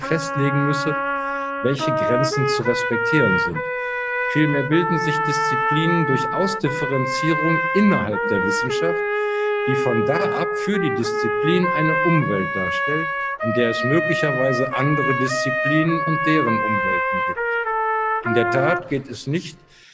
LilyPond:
\new Staff \with { instrumentName = "trumpet" } { \time 4/4 \tempo 4 = 102 cis'2. dis'4 | gis'8 b'8 ais'4 b'2 | a'2.~ a'16 b'8 c''16~ | c''4.~ c''16 ais'4 gis'4~ gis'16~ |
gis'2~ gis'16 g'8 gis'4 c''16~ | c''8. cis''2 dis''4~ dis''16~ | dis''4 cis''4 dis''4 cis''4 | c''4. ais'8 a'4 f'4 | }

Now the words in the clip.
festlegen müssen, welche Grenzen zu respektieren sind. Vielmehr bilden sich Disziplinen durch Ausdifferenzierung innerhalb der Wissenschaft, die von da ab für die Disziplin eine Umwelt darstellt, in der es möglicherweise andere Disziplinen und deren Umwelten gibt. In der Tat geht es nicht